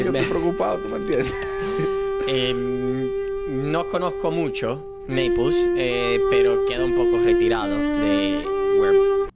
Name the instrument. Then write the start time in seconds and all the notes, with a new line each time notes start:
viola
0.00 G4
5.10 F4
5.90 G4
6.76 F4
7.61 D4
8.43 G4